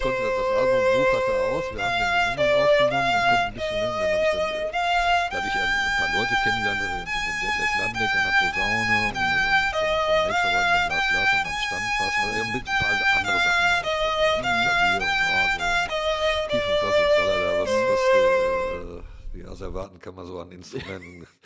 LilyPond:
\new Staff \with { instrumentName = "violin" } { \time 4/4 \tempo 4 = 102 c''2. f''4 | d''4 f''4 dis''2 | f''4 g''2. | gis''4. g''4 gis''4 g''8~ |
g''8 dis''4 f''4 g''4 gis''8~ | gis''4. g''4 f''4 dis''8~ | dis''8 f''4 g''4 f''8 dis''4 | d''2 c''2 | }